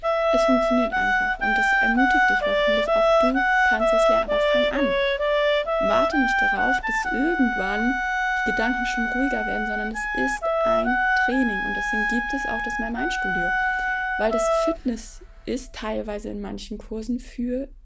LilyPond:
\new Staff \with { instrumentName = "clarinet" } { \time 4/4 \tempo 4 = 130 e''2 fis''4 g''4~ | g''16 fis''4 d''4 e''4 fis''8.~ | fis''16 e''4 d''4 cis''4 d''8.~ | d''16 e''4 g''4 fis''8 a''8 fis''8.~ |
fis''1~ | fis''4. gis''4 e''4 fis''8~ | fis''8 gis''2.~ gis''8 | fis''2. e''4 | }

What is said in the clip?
Es funktioniert einfach und das ermutigt dich hoffentlich. Auch du kannst das lernen, aber fang an. Warte nicht darauf, dass irgendwann die Gedanken schon ruhiger werden, sondern es ist ein Training und deswegen gibt es auch das My Mind Studio, weil das Fitness ist teilweise in manchen Kursen für